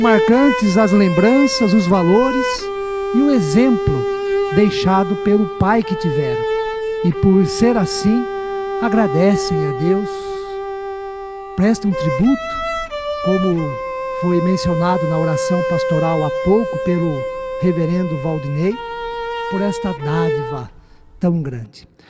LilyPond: \new Staff \with { instrumentName = "violin" } { \time 4/4 \tempo 4 = 93 a'8 b'8 c''2 b'4 | g'1~ | g'4 a'2 g'4~ | g'1~ |
g'2~ g'8 c''8 e''4 | d''4 c''2.~ | c''1~ | c''4 ais'2 a'4 | }